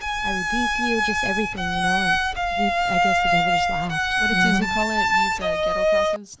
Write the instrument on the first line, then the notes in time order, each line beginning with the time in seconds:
violin
0.00 G#5
1.57 F#5
2.35 F5
3.89 F#5
4.61 A5
5.41 D#5